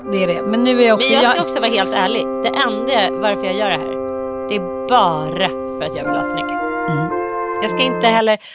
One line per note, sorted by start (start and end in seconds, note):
0.00 6.02 C4
0.00 6.00 G4
0.00 6.59 C5
0.00 6.02 E5
6.02 6.55 D4
6.02 7.67 F4
6.02 7.10 F5
6.55 7.10 D#4
6.55 7.08 A#4
7.08 7.65 F4
7.08 8.17 A4
7.08 8.19 C5
7.65 8.19 F3
7.65 8.19 D#4